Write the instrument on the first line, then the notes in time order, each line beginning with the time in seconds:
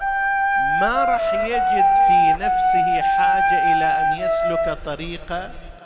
flute
0.00 G5
0.93 F5
1.18 E5
1.51 F#5
1.77 G5
2.40 F#5
2.99 G5
4.17 E5